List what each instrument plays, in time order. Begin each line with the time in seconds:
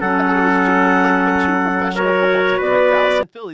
0.00 bassoon F#3, clarinet C#4 F#5, trumpet A4
1.95 clarinet F#4 C#5, trumpet A#4
2.57 bassoon B3, trumpet B4, clarinet D5